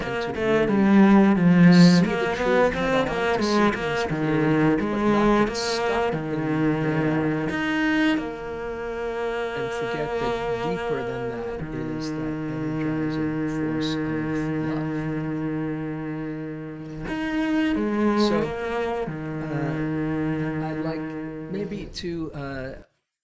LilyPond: \new Staff \with { instrumentName = "cello" } { \time 4/4 \tempo 4 = 88 ais8 a8 g4 f4 ais8 b8 | c'8 ais8 gis8 ais8 dis4 gis4 | ais4 dis2 dis'4 | ais1~ |
ais4 dis2.~ | dis1~ | dis4 dis'4 gis4 ais4 | dis1 | }